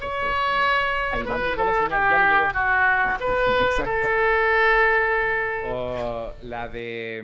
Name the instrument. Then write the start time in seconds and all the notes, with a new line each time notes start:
oboe
0.00 C#5
1.24 B4
1.56 A4
1.90 G4
2.53 F#4
3.20 B4
3.84 A4